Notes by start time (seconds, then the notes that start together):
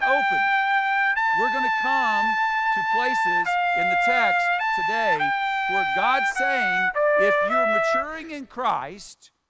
0.00 G5
1.15 A5
3.45 F5
4.59 A5
5.18 G5
6.35 F#5
6.94 D5
7.49 E5